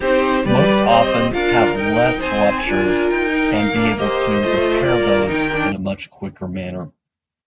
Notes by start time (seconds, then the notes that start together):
0.00 C4 D#4 G4 C5
0.44 G3 G4 B4 D5
0.87 C4 C5 D#5
1.31 D4 F4 A#4 F5
1.75 D#4 G5
2.19 C4 C5 G#5
2.66 D4 F4 A#4
3.09 D#4 G5
3.28 D#4
3.53 A#3 F5
3.75 D4
3.97 G4 C5 D#5
4.42 A3 F4
4.83 A#3 A#4 D5
5.26 D#3 D#4 G5
5.52 D4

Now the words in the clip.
most often have less ruptures and be able to repair those in a much quicker manner.